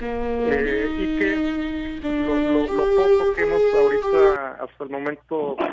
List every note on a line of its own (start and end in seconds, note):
0.00 0.65 A#3
0.65 2.00 D#4
2.02 2.67 D4
2.67 3.35 G4
3.36 4.02 G#4
4.02 4.35 G4